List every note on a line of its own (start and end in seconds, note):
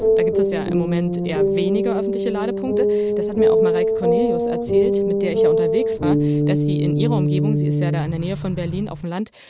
0.00 0.32 A3
0.32 0.65 G3
0.66 1.33 F3
1.33 2.66 G3
2.66 3.33 G#3
3.37 4.01 A3
4.01 4.67 A#3
4.68 5.33 G3
5.33 6.00 A3
6.00 8.00 D3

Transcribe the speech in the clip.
Da gibt es ja im Moment eher weniger öffentliche Ladepunkte. Das hat mir auch Mareike Cornelius erzählt, mit der ich ja unterwegs war, dass sie in ihrer Umgebung, sie ist ja da in der Nähe von Berlin auf dem Land,